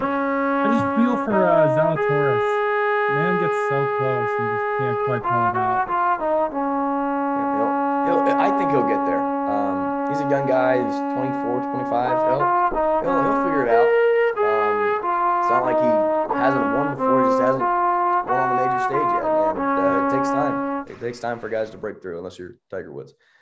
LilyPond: \new Staff \with { instrumentName = "trombone" } { \time 4/4 \tempo 4 = 92 cis'2 dis'4 gis'4~ | gis'1 | f'8 fis'8 f'8 dis'8 cis'2~ | cis'1~ |
cis'2~ cis'8 dis'8 f'8 dis'8 | cis'4 ais'4 gis'4 f'4 | dis'4 cis'4 c'4 f'4 | fis'4 f'8 dis'8 cis'2 | }